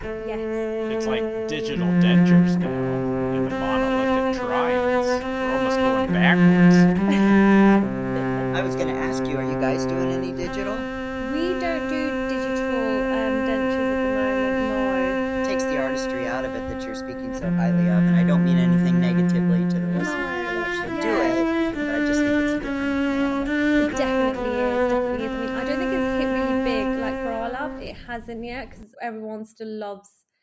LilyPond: \new Staff \with { instrumentName = "cello" } { \time 4/4 \tempo 4 = 69 a2 f4 c4 | c'4 b4 c'4 f4 | g4 c2. | c'1~ |
c'1 | f2. f'4 | e'4 d'4 cis'4 d'8 c'8 | b4 c'2. | }